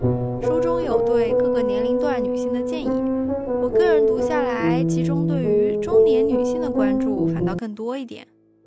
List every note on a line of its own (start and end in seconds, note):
0.01 0.42 B2
0.42 0.86 B3
0.89 1.28 A#3
1.28 2.81 B3
2.84 3.27 C4
3.27 3.47 C#4
3.47 3.69 B3
3.72 4.15 A3
4.17 4.59 B3
4.59 5.43 E3
5.43 5.86 G#3
5.90 6.30 A3
6.30 6.74 B3
6.74 7.16 C4
7.16 7.38 E3
7.40 7.59 F3